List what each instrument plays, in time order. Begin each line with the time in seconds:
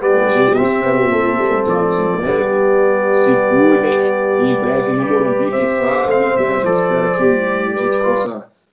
0.00 tuba G3, trombone B3, horn G4, trumpet D5
0.54 trombone C4, tuba C4, trumpet E5
0.83 tuba B3
1.10 tuba A3, horn A4
1.38 tuba G3
1.66 tuba F3, trumpet D5
2.24 tuba G3, trombone B3, horn G4
4.98 trombone G4, horn B4
5.50 tuba C4, horn C5, trumpet E5
5.78 tuba B3
6.06 tuba A3, trombone C4, trumpet F5
6.36 tuba G3, trumpet E5
6.63 tuba F3, trombone A4, trumpet D5
7.18 tuba G3, trombone G4
7.75 horn B4
8.03 trombone F4